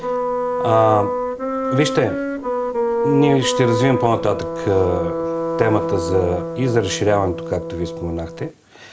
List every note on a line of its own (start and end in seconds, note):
0.00 1.36 B3
1.38 2.05 C4
2.05 2.39 C#4
2.42 2.72 B3
2.72 3.39 A#3
3.39 4.07 B3
4.09 8.50 E3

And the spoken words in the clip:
А, вижте, ние ще развием по-нататък а, темата за, и за разширяването, както вие споменахте,